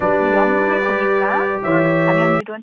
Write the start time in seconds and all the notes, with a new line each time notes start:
0.00 G3 D4 B4 D5
0.83 G4
1.62 E3 C#5 E5